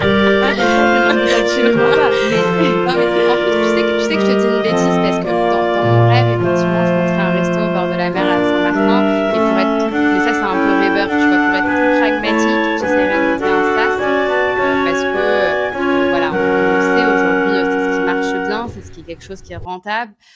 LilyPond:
<<
  \new Staff \with { instrumentName = "clarinet" } { \time 4/4 \tempo 4 = 103 d''4 f''4 d''4 c''4~ | c''4 d''2 dis''4~ | dis''4 d''2 c''4~ | c''2 d''4 e''4~ |
e''4 fis''4 g''4 fis''4 | gis''4 a''4 gis''4 fis''4 | gis''8 a''4 gis''2~ gis''8 | fis''1 | }
  \new Staff \with { instrumentName = "clarinet" } { \time 4/4 ais'4 c''4. ais'4. | a'4 ais'2. | a'4 f'2.~ | f'2. ais'4 |
a'1 | b'4 cis''4 b'4 a'4 | d''4 cis''4 d''4 cis''4 | ais'1 | }
  \new Staff \with { instrumentName = "clarinet" } { \time 4/4 g'4 f'2 g'4 | f'2. g'4 | c'4 ais2 a4~ | a2 d'2 |
cis'4 d'4 e'4 d'4~ | d'4 e'4 d'8 e'8 fis'4~ | fis'2. f'4 | cis'1 | }
  \new Staff \with { instrumentName = "double bass" } { \time 4/4 g4 a4 ais4 dis4 | f4 ais4 a4 g4 | f4 ais4 ais,4 f4~ | f2 ais4 g4 |
a4 d'4 cis'4 d'4 | b4 a4 b8 cis'8 d'4 | cis'8 b8 cis'4 b4 cis'4 | fis1 | }
>>